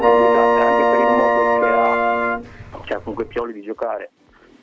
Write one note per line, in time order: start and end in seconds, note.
0.00 2.40 A#3
0.00 2.42 F4
0.00 2.41 D5
0.00 1.61 A#5
1.61 2.41 F5